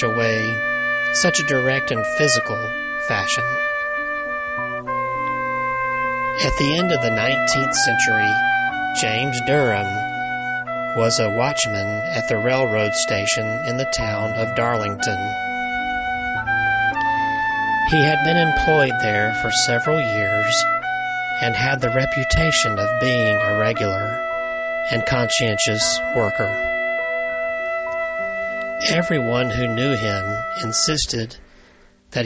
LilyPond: \new Staff \with { instrumentName = "trumpet" } { \time 4/4 \tempo 4 = 62 d''2 dis''8 d''4.~ | d''4 c''2 e''4 | g''4 fis''2 e''4~ | e''2.~ e''8 fis''8~ |
fis''4 g''8 a''4 g''4 fis''8~ | fis''8 e''4 fis''4 e''4 dis''8~ | dis''8 e''2.~ e''8~ | e''1 | }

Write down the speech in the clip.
a way, such a direct and physical fashion. At the end of the 19th century, James Durham was a watchman at the railroad station in the town of Darlington. He had been employed there for several years and had the reputation of being a regular and conscientious worker. Everyone who knew him insisted that